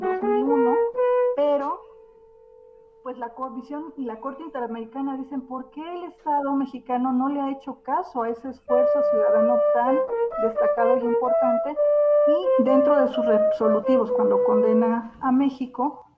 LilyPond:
\new Staff \with { instrumentName = "horn" } { \time 4/4 \tempo 4 = 128 fis'8 gis'8 ais'4 b'4 a'4~ | a'1~ | a'1~ | a'1~ |
a'2~ a'8 d''4.~ | d''4 c''8 ais'8 e''8 d''8 c''8 ais'8 | e''4 d''4. c''8 d''4 | dis''4 d''8 c''8 b'2 | }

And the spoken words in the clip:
2001, pero pues la Comisión y la Corte Interamericana dicen, ¿por qué el Estado mexicano no le ha hecho caso a ese esfuerzo ciudadano tan destacado y importante? Y dentro de sus resolutivos, cuando condena a México,